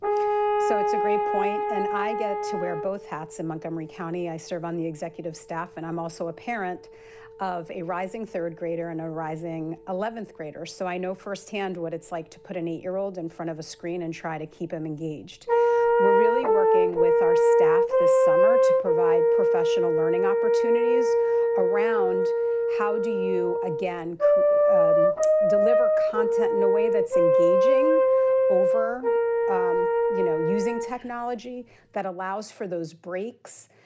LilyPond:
\new Staff \with { instrumentName = "horn" } { \time 4/4 \tempo 4 = 62 gis'2. a'4~ | a'1~ | a'1~ | a'1 |
ais'4 a'8 ais'4 c''4 ais'8~ | ais'1~ | ais'4 d''4 dis''4 ais'4 | c''2 ais'2 | }